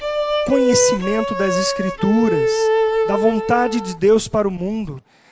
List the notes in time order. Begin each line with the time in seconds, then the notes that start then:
0.00 D5
0.49 B4
1.00 C#5
1.97 A4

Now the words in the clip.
conhecimento das Escrituras, da vontade de Deus para o mundo.